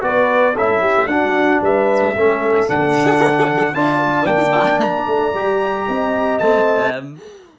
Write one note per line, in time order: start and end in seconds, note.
0.00 0.55 B3
0.00 0.53 F#4
0.00 0.54 B4
0.00 0.56 D5
0.54 1.06 C#4
0.54 1.09 E4
0.54 0.80 A4
0.54 1.07 E5
0.80 1.07 G4
1.06 1.59 D4
1.06 2.15 D4
1.06 1.62 F#4
1.06 1.60 F#5
1.61 2.14 G3
1.61 2.15 B4
1.61 2.69 E5
2.15 2.68 A3
2.15 2.67 C#4
2.15 3.74 A4
2.67 3.73 D3
2.67 3.73 D4
2.67 3.74 F#5
3.73 4.26 D4
3.73 4.25 F4
3.73 5.87 D5
3.73 4.26 A5
4.25 5.05 A#3
4.25 5.32 D4
4.25 4.79 G5
4.81 6.38 A#5
5.06 5.33 A3
5.34 5.87 G3
5.34 6.41 G4
5.87 6.39 C4
5.87 6.91 D#5
6.38 6.91 A3
6.38 6.91 C4
6.38 6.91 A5